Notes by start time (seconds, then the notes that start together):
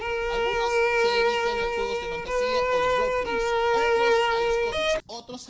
0.00 A#4
2.26 B4
3.24 A#4
4.72 D#5